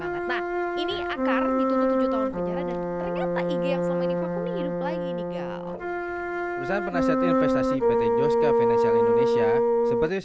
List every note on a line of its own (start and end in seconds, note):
0.00 1.15 F4
1.15 2.31 C4
2.32 5.78 F3
5.78 6.91 F4
6.91 7.78 C4
7.79 10.09 A#3